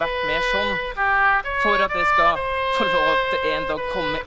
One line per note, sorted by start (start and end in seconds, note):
0.00 0.94 B4
0.96 1.43 G4
1.43 1.89 C#5
1.89 2.35 D5
2.35 3.76 C5
3.76 4.23 B4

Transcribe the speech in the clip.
vært mer sånn for at jeg skal få lov til en dag komme